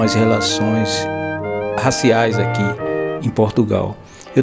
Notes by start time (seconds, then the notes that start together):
0.00 D4 F4 A#4 F5
0.45 D#4 G5
0.93 D#3
1.38 G#3 C5 F5
1.60 G5
1.72 G#5
1.83 A#3 A#4 G5
2.28 A#2 D4 F5
2.55 G#4
2.76 D#3 A#3 G4 D#5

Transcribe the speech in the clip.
as relações raciais aqui em Portugal. Eu